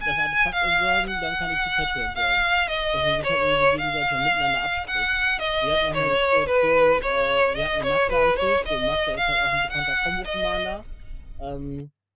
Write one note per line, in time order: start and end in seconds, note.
0.00 0.52 G#5
0.52 1.06 F5
1.07 2.15 F#5
2.15 2.67 F5
2.67 3.21 D#5
3.23 3.77 C#5
3.78 4.86 F5
4.87 5.39 F#5
5.39 5.93 D#5
5.93 6.46 C#5
6.46 7.00 B4
7.02 7.55 C#5
7.55 7.82 D#5
7.83 8.09 C#5
8.09 8.36 B4
8.36 8.63 C#5
8.65 9.16 D#5
9.16 9.69 F5
9.69 10.23 F#5
10.24 10.78 D#5